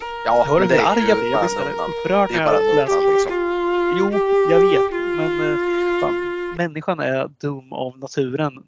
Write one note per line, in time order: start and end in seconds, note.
0.00 2.43 A#4
2.47 2.86 A4
2.86 3.27 G4
3.29 4.11 F4
4.11 4.91 G4
4.91 6.55 F4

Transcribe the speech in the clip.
Ja, jag det är ju jag blir. Jag blir upprörd det är bara nunnan liksom. Jo, jag vet. Men eh, fan, människan är dum av naturen.